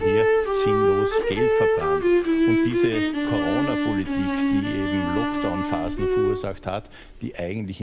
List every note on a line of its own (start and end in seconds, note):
0.00 0.45 A4
0.45 1.11 G4
1.11 1.22 A4
1.23 1.34 A#4
1.36 1.80 A4
1.80 2.01 G4
2.01 2.24 F4
2.24 2.69 E4
2.72 2.92 F4
2.92 3.13 D#4
3.13 4.03 D4
4.06 4.62 C#4
4.62 5.97 D4
5.97 6.42 F#4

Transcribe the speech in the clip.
hier sinnlos Geld verbrannt. Und diese Corona-Politik, die eben Lockdown-Phasen verursacht hat, die eigentlich